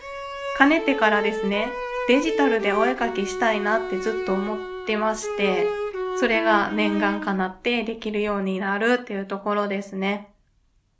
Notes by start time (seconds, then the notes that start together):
0.00 C#5
0.77 A4
1.51 B4
2.25 A4
2.59 G4
2.98 F#4
5.21 G#4
5.94 F#4
6.33 E4
6.67 D#4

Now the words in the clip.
かねてからですね、デジタルでお絵描きしたいなってずっと思ってまして、それが念願かなってできるようになるっていうところですね。